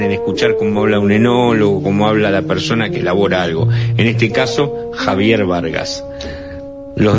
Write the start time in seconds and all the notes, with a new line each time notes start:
0.00 A#3
0.37 A3
0.74 G3
1.44 D3
2.14 D#3
2.86 F3
3.57 A#2
4.30 A#3
4.98 C4
5.69 C#4